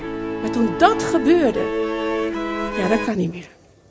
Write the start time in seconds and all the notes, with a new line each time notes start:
0.00 A2 C#4 E4 A4
1.52 A3 E4 A4 C#5
2.32 G#3 B4 E5
2.71 D#4 G#5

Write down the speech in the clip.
Maar toen dat gebeurde, ja, dat kan niet meer.